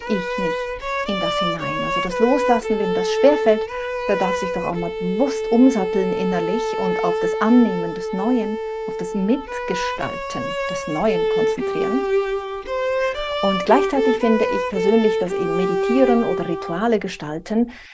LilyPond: \new Staff \with { instrumentName = "violin" } { \time 4/4 \tempo 4 = 114 b'4. cis''8 d''4 cis''4 | b'4 a'2 b'4~ | b'4 a'2.~ | a'1~ |
a'2 b'4 cis''4~ | cis''4 a'4 g'2 | c''4 d''4 g'8 a'8 b'4 | a'4 g'2. | }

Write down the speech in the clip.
ich mich in das hinein? Also das Loslassen, wem das schwerfällt, der darf sich doch auch mal bewusst umsatteln innerlich und auf das Annehmen des Neuen, auf das Mitgestalten des Neuen konzentrieren. Und gleichzeitig finde ich persönlich, dass eben Meditieren oder Rituale gestalten